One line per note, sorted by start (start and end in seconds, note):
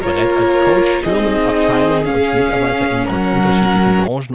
0.00 1.03 A#3
0.00 1.04 F4
0.00 1.02 A#4
0.00 1.03 C#5
1.03 2.03 C4
1.03 2.04 D#4
1.03 3.05 G#4
1.03 2.04 D#5
2.03 3.05 C#4
2.03 4.07 C#4
2.03 3.06 F5
3.05 4.08 F#3
3.05 4.07 A#4
3.05 4.08 F#5